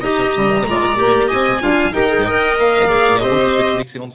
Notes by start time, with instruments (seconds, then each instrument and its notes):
0.00 bassoon D#4, clarinet G4, viola D#5, violin A#5
0.36 bassoon G3
0.66 bassoon G#3, clarinet F4, viola D5
0.94 bassoon A#3, clarinet G4
1.27 bassoon C4, viola D#5, violin G#5
1.60 bassoon D4, clarinet F4, viola F5
1.91 bassoon D#4, clarinet G4, viola A#4, violin G5
2.08 clarinet G#4
2.25 clarinet A#4, viola D#5
2.58 bassoon A#3, violin F5
2.87 clarinet G#4, viola D5
3.18 bassoon C4, clarinet G4, viola C5, violin D#5